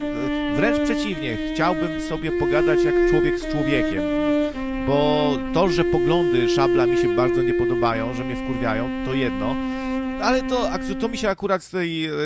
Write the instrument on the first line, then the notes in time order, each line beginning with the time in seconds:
viola
0.00 D4
1.11 D#4
2.27 F4
3.41 D#4
3.95 D4
4.53 C4
5.66 F4
7.91 C4